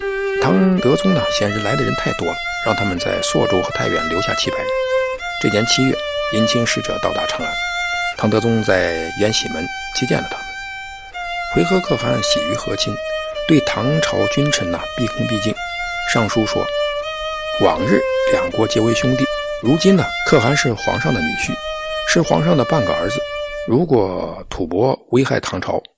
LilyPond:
\new Staff \with { instrumentName = "violin" } { \time 4/4 \tempo 4 = 81 g'4 d''4 e''4 f''4 | d''4 e''4 c''4 f''4 | d''4 dis''4 f''4 g''4~ | g''2. f''4 |
d''4 dis''4 d''2 | dis''4 f''4 d''4 dis''4 | c''4 d''4. dis''8 f''4 | g''4 dis''4 d''2 | }